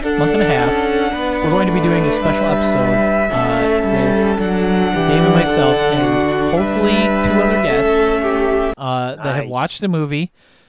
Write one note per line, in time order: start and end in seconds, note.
0.00 3.27 D4
0.00 0.57 D4
0.00 1.11 A4
0.00 2.21 F#5
0.57 1.12 C#4
1.11 1.66 B3
1.11 3.29 B4
1.66 2.20 A3
2.20 3.29 G3
2.20 4.39 E5
3.30 3.83 A3
3.30 4.37 C#4
3.30 4.93 A4
3.83 4.37 G3
4.37 4.93 F#3
4.37 7.65 D4
4.37 6.56 F#5
4.93 5.48 E3
4.93 5.45 G4
5.45 6.57 D3
5.45 5.99 A4
6.00 6.55 F#4
6.56 7.63 G3
6.56 7.66 B4
6.56 8.74 E5
7.63 8.72 A3
7.63 8.74 C#4
7.63 8.21 A4
8.21 8.74 G4